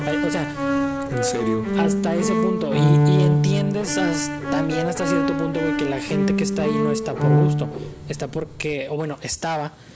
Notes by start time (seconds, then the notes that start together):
0.00 D4
0.55 C#4
1.11 B3
1.39 A3
1.64 G3
2.20 A3
2.72 D3
3.87 D4
4.43 C#4
4.69 B3
4.98 C#4
5.53 D4
6.07 G3
6.63 A3
7.19 D3